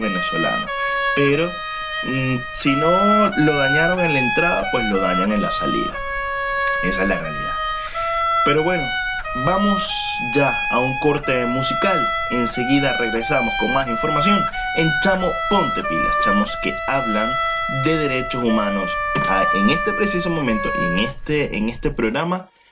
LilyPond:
\new Staff \with { instrumentName = "oboe" } { \time 4/4 \tempo 4 = 91 dis''4 cis''4 dis''2 | e''4 fis''4 gis''4 fis''8 e''8 | dis''4 cis''2 dis''4 | e''4 fis''4 dis''4 gis''4~ |
gis''4 e''2 fis''4 | g''4 e''4 fis''4 e''4 | d''4 e''2. | d''2. cis''4 | }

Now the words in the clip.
venezolano, pero mm, si no lo dañaron en la entrada, pues lo dañan en la salida. Esa es la realidad. Pero bueno, Vamos ya a un corte musical. Enseguida regresamos con más información en Chamo Ponte Pilas, chamos que hablan de derechos humanos en este preciso momento y en este, en este programa,